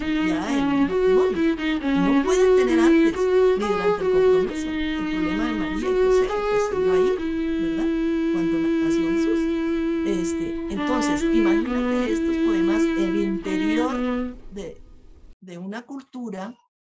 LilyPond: \new Staff \with { instrumentName = "viola" } { \time 4/4 \tempo 4 = 134 dis'4 cis'4 fis'4 e'8 dis'8 | cis'4 fis'4 e'4 fis'4 | gis'4 fis'4 dis'2~ | dis'4 fis'4 gis'4 fis'4 |
e'1~ | e'1 | d'4 e'4 b4 e'4~ | e'2 dis'4 b4 | }